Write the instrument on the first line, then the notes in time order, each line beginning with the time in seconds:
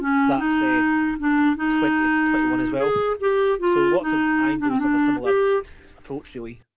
clarinet
0.00 C#4
0.37 D#4
1.19 D4
1.56 D#4
2.76 G#4
3.20 G4
3.58 F4
4.00 D#4
4.59 D4
4.69 C4
4.79 D4
5.23 G4